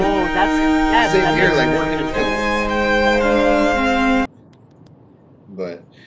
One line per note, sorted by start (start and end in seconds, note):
0.00 3.22 D#4
0.00 1.07 D#4
0.00 2.11 A#4
0.00 2.14 G5
1.07 2.13 D#3
2.11 4.25 G#3
2.11 4.25 C5
2.11 2.67 G#5
2.69 3.20 G5
3.20 3.75 D4
3.20 4.25 F5
3.75 4.25 C4